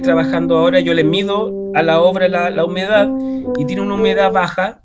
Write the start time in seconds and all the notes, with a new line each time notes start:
0.00 C4
0.97 G3
2.94 C4
3.45 B3
3.96 A3